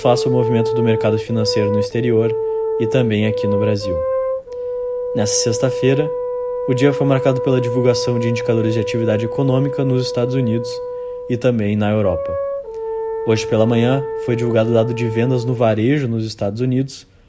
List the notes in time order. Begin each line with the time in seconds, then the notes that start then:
0.00 A4
1.27 B4
1.91 A4
3.19 B4
3.79 C5
4.46 B4
12.01 C#5
12.64 A4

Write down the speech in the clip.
falar sobre o movimento do mercado financeiro no exterior e também aqui no Brasil. Nessa sexta-feira, o dia foi marcado pela divulgação de indicadores de atividade econômica nos Estados Unidos e também na Europa. Hoje pela manhã foi divulgado o dado de vendas no varejo nos Estados Unidos,